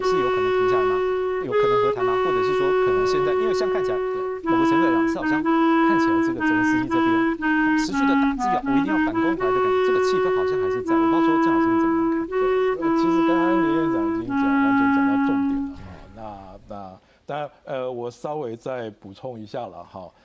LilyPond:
\new Staff \with { instrumentName = "clarinet" } { \time 4/4 \tempo 4 = 122 fis'2. gis'4 | fis'1~ | fis'4 e'4. dis'8 e'4~ | e'4 dis'4 e'4 dis'4 |
cis'4 b8 cis'8 dis'8 e'8 fis'4~ | fis'2 e'2~ | e'4 fis'4 e'2~ | e'4 cis'2. | }